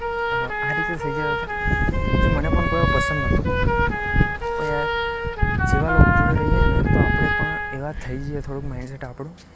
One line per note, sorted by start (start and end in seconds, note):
0.00 0.48 A#4
0.48 0.97 G#4
0.99 1.47 A#4
1.47 1.92 G#4
1.92 2.41 C5
2.42 3.40 C#5
3.44 3.66 B4
3.66 3.89 A#4
3.89 4.38 G#4
4.41 5.36 A#4
5.36 5.57 G#4
5.57 5.82 F#4
5.86 6.34 F4
6.34 6.82 A#4
6.84 7.82 G#4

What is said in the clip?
આ રીતે થઈ જતા હતા. જે મને પણ કોઈ પસંદ નહોતું. પણ યાર, જેવા લોકો જોડે રહીએ ને, તો આપણે પણ એવા થઈ જઈએ થોડુંક માઇન્ડસેટ આપણું.